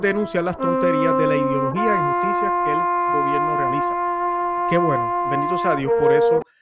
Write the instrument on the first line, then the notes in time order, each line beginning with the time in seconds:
trombone
0.00 E4
0.58 C4
1.74 F4
5.83 A#3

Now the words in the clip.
denunciar las tonterías de la ideología e injusticias que el gobierno realiza. Qué bueno, bendito sea Dios por eso.